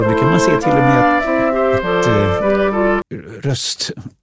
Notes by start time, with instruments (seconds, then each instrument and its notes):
0.00 bassoon A3, clarinet E4, flute C5, oboe C5
0.60 bassoon B3, clarinet D4, oboe D5, flute F5
1.20 bassoon C4, clarinet E4, flute E5
1.51 clarinet G4, oboe C5
1.82 bassoon F3, clarinet A4, flute D5
2.41 bassoon G3, clarinet G4, oboe B4
2.71 clarinet F4, oboe A4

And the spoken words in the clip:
Och det kan man se till och med att, att eh, röst